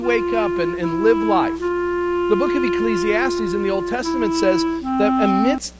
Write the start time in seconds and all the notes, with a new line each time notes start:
0.00 F4
0.79 E4
1.58 F4
4.01 E4
4.81 C4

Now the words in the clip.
wake up and, and live life, The book of Ecclesiastes in the Old Testament says that amidst